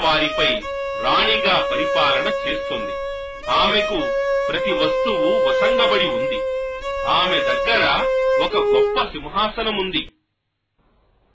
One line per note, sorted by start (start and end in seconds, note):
0.00 0.57 D#5
0.61 3.42 C#5
3.42 3.98 D#5
3.98 4.54 C#5
4.54 6.81 C5
6.81 7.94 C#5
7.96 8.50 C5
8.50 9.07 G#4